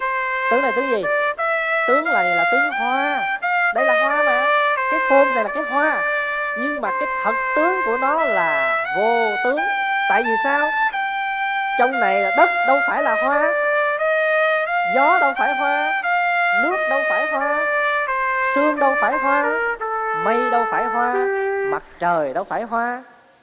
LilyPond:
\new Staff \with { instrumentName = "trumpet" } { \time 4/4 \tempo 4 = 88 c''4. d''8 e''4 f''4 | g''4 f''8 dis''8 d''4 c''4 | d''2 c''2 | e''4 fis''4 g''4 a''4 |
g''4. f''4. dis''8 d''8~ | d''8 dis''4 f''4 g''4 f''8~ | f''8 dis''4 d''4 c''4 d''8 | c''8 ais'8 a'2 g'4 | }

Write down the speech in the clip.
Tướng này tướng gì? Tướng này là tướng hoa. Đây là hoa mà. Cái phôm này là cái hoa nhưng mà cái thật tướng của nó là vô tướng. Tại vì sao? Trong này là đất đâu phải là hoa, gió đâu phải hoa, nước đâu phải hoa, sương đâu phải hoa, mây đâu phải hoa, mặt trời đâu phải hoa.